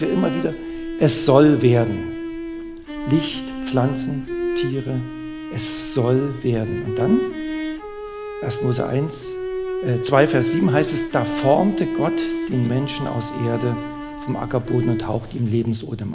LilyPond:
\new Staff \with { instrumentName = "viola" } { \time 4/4 \tempo 4 = 127 c'4 e'2.~ | e'2 d'4 c'4~ | c'4 f'4 dis'2~ | dis'2 f'8 fis'4 dis'8~ |
dis'8 gis'2. fis'8~ | fis'4. e'4 fis'8 e'8 d'8~ | d'8 e'2 d'4.~ | d'2. e'4 | }